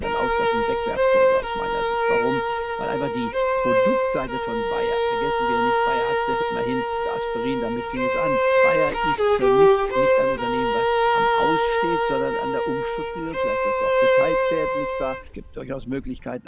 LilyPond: \new Staff \with { instrumentName = "violin" } { \time 4/4 \tempo 4 = 126 ais'2 c''4 ais'4~ | ais'2. c''4~ | c''4 ais'2.~ | ais'1~ |
ais'8. c''2 ais'8 gis'8 g'16~ | g'8. c''4 ais'2~ ais'16~ | ais'1 | c''1 | }